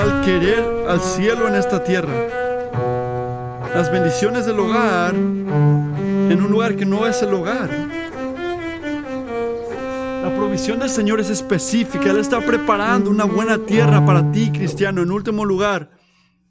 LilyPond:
\new Staff \with { instrumentName = "double bass" } { \time 4/4 \tempo 4 = 131 cis'4 ais4 fis4 b4~ | b8 ais8 b4 b,2 | b2 a4 g4 | d4 g2~ g16 b8.~ |
b16 c'8 d'8 e'8 c'8 f'8 e'8 d'8 c'16~ | c'16 ais4 c'2~ c'8.~ | c'2 cis'4 d'4 | g4 a4 d2 | }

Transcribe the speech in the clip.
al querer al cielo en esta tierra. Las bendiciones del hogar en un lugar que no es el hogar. La provisión del Señor es específica. Él está preparando una buena tierra para ti, cristiano. En último lugar,